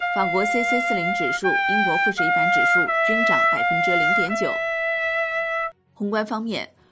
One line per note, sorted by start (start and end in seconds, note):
0.00 1.42 F5
1.43 2.14 G5
2.17 2.87 F5
2.87 3.56 E5
3.56 4.28 F5
4.29 5.72 E5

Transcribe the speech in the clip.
法国 C C 四零指数、英国富时一百指数均涨百分之零点九。宏观方面，